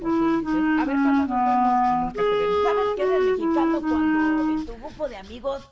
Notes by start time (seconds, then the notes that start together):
0.00 E4
0.42 D#4
0.85 C#4
1.26 B3
2.14 G#4
2.96 F#4
3.37 E4
3.79 D#4